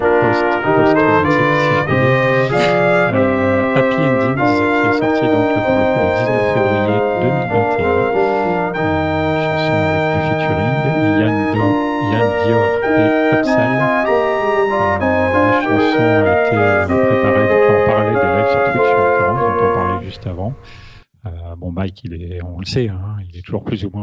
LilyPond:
<<
  \new Staff \with { instrumentName = "trumpet" } { \time 4/4 \tempo 4 = 96 ais'4. c''8 d''4 dis''4 | f''4 e''2 f''4 | g''2 gis''8 g''8 f''4~ | f''2 g''2~ |
g''2 gis''8 ais''4.~ | ais''8 g''4 gis''4 ais''4. | gis''4 g''4 f''4 dis''4~ | dis''4 f''2 cis''4 | }
  \new Staff \with { instrumentName = "horn" } { \time 4/4 f'4 g'8 a'8 b'4 c''4 | d''4 c''2 ais'4~ | ais'4 c''2. | ais'1~ |
ais'2.~ ais'8 d''8~ | d''8 dis''2. d''8 | c''4 ais'8 dis''4 d''8 c''4~ | c''4 cis''4 c''4 ais'4 | }
  \new Staff \with { instrumentName = "trombone" } { \time 4/4 d'4 dis'4 f'4 g'4 | gis'4 g'2 f'4 | dis'1 | d'8 c'8 d'4 dis'2~ |
dis'2~ dis'8 f'4 ais'8~ | ais'4. dis'8 f'8 g'4 f'8 | dis'8 f'8 g'16 gis'16 ais'4 gis'8 g'4 | gis'2 f'2 | }
  \new Staff \with { instrumentName = "tuba" } { \time 4/4 ais4 dis4 d4 c4 | f4 c'2 d'4 | dis'8 d'8 c'8 ais8 gis8 g8 gis8 f8 | ais8 gis8 g8 f8 dis2~ |
dis4. dis'4 d'4 ais8~ | ais8 dis'4 c'4 ais8 gis16 g8. | c'8 d'8 dis'4 ais4 c'4 | gis4 cis'4 a4 ais4 | }
>>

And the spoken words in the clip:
post post-traumatique, si je puis dire. Happy Endings, qui est sorti donc là pour le coup le 19 février 2021. une chanson avec du featuring Yann, Yann Dior et Upsal. Euh, la chanson a été euh, préparée, donc là en parallèle des lives sur Twitch en l'occurrence, dont on parlait juste avant. Euh, bon, Mike, il est, on le sait, hein, il est toujours plus ou moins